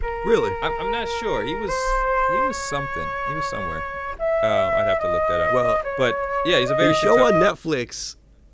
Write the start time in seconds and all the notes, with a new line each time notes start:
0.02 A#4
1.67 C5
2.48 C#5
4.19 E5
4.99 D#5
5.83 C#5
6.67 D#5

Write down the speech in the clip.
really? I'm, I'm not sure. He was he was something. He was somewhere. Um, I'd have to look that up. Well, but yeah, he's a very the show successful. on Netflix